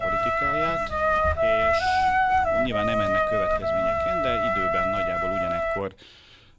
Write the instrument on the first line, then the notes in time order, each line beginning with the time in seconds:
flute
0.00 E5
0.89 D#5
1.36 E5
1.79 F#5
2.44 E5
2.70 D#5
3.61 E5